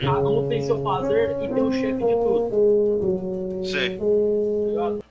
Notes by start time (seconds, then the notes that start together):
0.01 C#3
1.00 C#4
1.50 C4
2.00 A#3
2.50 G#3
3.01 F#3
3.99 G#3